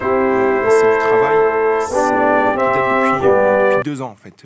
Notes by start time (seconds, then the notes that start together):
0.00 C4 E4 G4 C5
0.62 A3 A4
1.89 B3 D4 G4
1.96 D5
2.55 C4 E5
3.21 G3 B3 D5